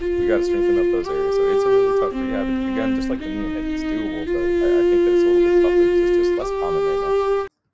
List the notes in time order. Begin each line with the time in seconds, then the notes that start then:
0.00 F4
1.04 G4
2.11 C4
3.19 D#4
4.26 F4
6.40 G4